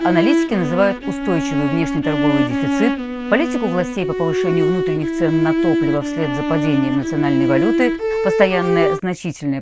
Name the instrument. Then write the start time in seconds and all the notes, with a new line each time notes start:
viola
0.00 E4
0.49 B3
1.01 C#4
2.02 D4
2.50 C#4
2.97 B3
3.99 F#4
5.00 E4
6.00 D4
7.01 E4
7.99 A4
8.49 G4